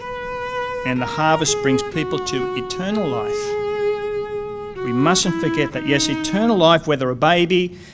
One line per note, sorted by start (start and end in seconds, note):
0.00 0.95 B4
0.96 1.44 A#4
1.45 1.93 G#4
1.93 2.88 F#4
2.88 4.75 G#4
4.75 5.23 F#4
5.24 5.71 E4
5.73 6.68 D#4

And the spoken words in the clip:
and the harvest brings people to eternal life. We mustn't forget that, yes, eternal life, whether a baby,